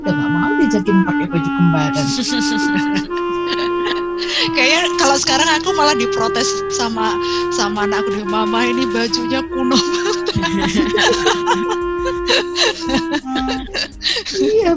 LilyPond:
\new Staff \with { instrumentName = "clarinet" } { \time 4/4 \tempo 4 = 141 d'2 e'8 d'8 cis'4~ | cis'4~ cis'16 d'2 f'8.~ | f'2~ f'16 e'4 f'8.~ | f'16 e'4 g'2~ g'8.~ |
g'16 f'2 g'4 f'8.~ | f'4~ f'16 e'4 f'4.~ f'16~ | f'16 e'4 f'2~ f'8.~ | f'2 e'4 c'4 | }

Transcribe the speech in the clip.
udah nggak mau diajakin pakai baju kembaran. Kayaknya kalau sekarang aku malah diprotes sama sama anak aku deh mama ini bajunya kuno. Banget iya